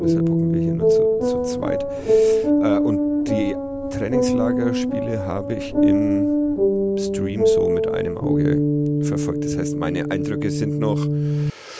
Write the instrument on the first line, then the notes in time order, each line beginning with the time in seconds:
tuba
0.00 E3
0.80 A3
1.20 B3
1.61 C#4
2.06 A3
2.43 D4
3.27 C#4
4.11 B3
4.89 C#4
5.74 D4
6.56 G3
7.37 A3
8.21 D3